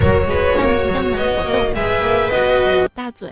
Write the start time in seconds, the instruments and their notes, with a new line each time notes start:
0.00 double bass F#3, cello F#4, viola A#4, violin C#5
0.26 double bass G#3, viola B4
0.58 double bass A#3, viola C#5
0.87 double bass F#3
1.16 double bass B3, violin D#5
1.45 double bass A#3
1.74 double bass G#3, cello G#4, viola B4, violin E5
2.00 double bass A#3
2.30 double bass B3, cello F#4, violin D#5